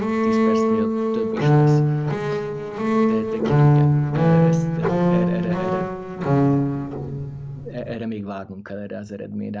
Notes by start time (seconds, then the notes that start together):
0.00 A3
1.40 D3
2.10 G#3
2.77 A3
3.48 D3
4.16 E3
4.87 F3
5.54 F#3
6.24 C#3